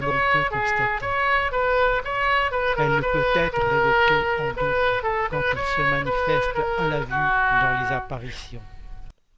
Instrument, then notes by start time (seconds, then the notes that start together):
oboe
0.00 C#5
0.51 G#4
1.01 C#5
1.51 B4
2.04 C#5
2.51 B4
2.76 A#4
3.01 B4
3.52 A#4
4.56 B4
5.03 A4
5.31 B4
5.55 C#5
6.05 B4
6.54 A#4
7.10 F#4